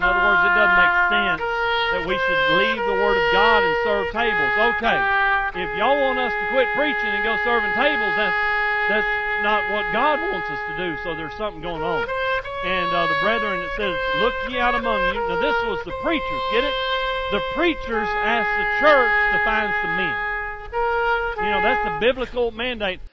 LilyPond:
\new Staff \with { instrumentName = "oboe" } { \time 4/4 \tempo 4 = 87 f'2 ais'4 c''4 | ais'2 gis'4 g'4 | gis'1~ | gis'1~ |
gis'4 ais'8 c''8 cis''2 | c''4 cis''8 c''8 ais'4 c''4~ | c''2 gis'2~ | gis'2 ais'4 gis'4 | }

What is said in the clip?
In other words, it doesn't make sense that we should leave the Word of God and serve tables. Okay. If y'all want us to quit preaching and go serving tables, that's, that's not what God wants us to do, so there's something going on. And, uh, the brethren, it says, look ye out among you. Now this was the preachers, get it? The preachers asked the church to find some men. You know, that's the biblical mandate.